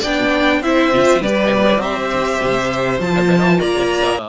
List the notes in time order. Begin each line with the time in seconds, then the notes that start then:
0.00 B3 D4 D5 G5
0.61 C4 E4 C5 E5
0.92 F4
1.20 G3 G4 B4 D5
1.78 C4 C5 E5
2.41 C3
2.98 F3 F4 A5
3.59 A#3 D5 A#5